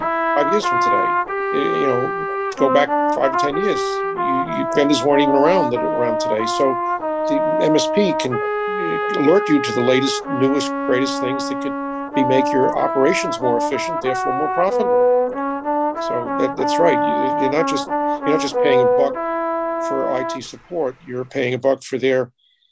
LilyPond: \new Staff \with { instrumentName = "trombone" } { \time 4/4 \tempo 4 = 94 e'4 f'4 g'2 | c'8 d'8 e'16 f'16 g'4 f'8 e'4 | d'4 dis'4 f'4 dis'4~ | dis'4 gis'2. |
cis'2. d'4 | e'4 d'8 e'8 fis'4 b4 | cis'8 d'8 e'8 cis'8 d'4. cis'8 | d'8 cis'8 b4 e'2 | }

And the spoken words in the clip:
five years from today. You know, go back five or ten years, you, you vendors weren't even around that around today. So the MSP can alert you to the latest, newest, greatest things that could be make your operations more efficient, therefore more profitable. So that, that's right. You, are not just you're not just paying a buck for IT support. You're paying a buck for their